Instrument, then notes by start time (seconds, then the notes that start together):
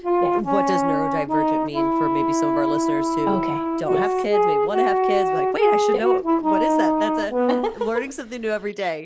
saxophone
0.00 F4
0.41 C#4
1.26 D#4
1.69 E4
3.83 F#4
4.27 G#4
4.69 F#4
5.56 G#4
5.99 F#4
6.21 E4
6.41 D#4
7.28 B3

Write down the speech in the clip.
yes. what does neurodivergent mean for maybe some of our listeners who okay. don't yes. have kids, maybe want to have kids, but like, wait, I should know what is that? That's a learning something new every day.